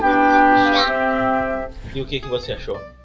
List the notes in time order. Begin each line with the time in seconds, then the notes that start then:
0.00 B3 D4 G4 G5
0.64 F5
0.83 C4 E5